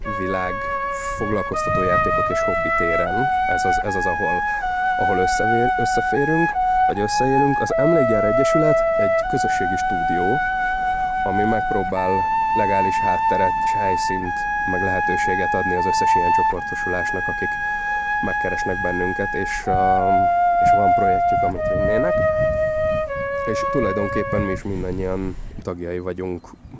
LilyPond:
\new Staff \with { instrumentName = "flute" } { \time 4/4 \tempo 4 = 78 cis''2 dis''4 e''4 | fis''4 gis''4 fis''2 | gis''8 fis''8 gis''4 e''2 | fis''2.~ fis''8 a''8~ |
a''2~ a''8 gis''4.~ | gis''8 a''4 gis''2~ gis''8~ | gis''4. fis''8 f''2 | dis''2 cis''2 | }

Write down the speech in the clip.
világ foglalkoztató játékok és hobbi téren. Ez az, ez az ahol, ahol összevér, összeférünk, vagy összeérünk. Az Emlékgyár Egyesület egy közösségi stúdió, ami megpróbál legális hátteret és helyszínt, meg lehetőséget adni az összes ilyen csoportosulásnak, akik megkeresnek bennünket, és, és van projektjük, amit vinnének és tulajdonképpen mi is mindannyian tagjai vagyunk